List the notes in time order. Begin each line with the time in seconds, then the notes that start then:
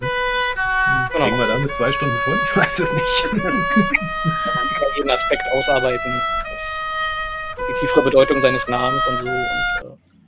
0.01 B4
0.55 F#4
1.10 B4
1.68 C#5
2.79 B4
3.37 C#5
3.94 D#5
5.05 E5
5.33 F#5
5.89 E5
6.44 D#5
7.57 B4
8.18 C#5
8.65 D#5
9.25 F5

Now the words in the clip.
Ne? Hm, Genau. Kriegen wir damit zwei Stunden voll? Ich weiß es nicht. Ja, man kann ja jeden Aspekt ausarbeiten. Das, die tiefere Bedeutung seines Namens und so. Und äh,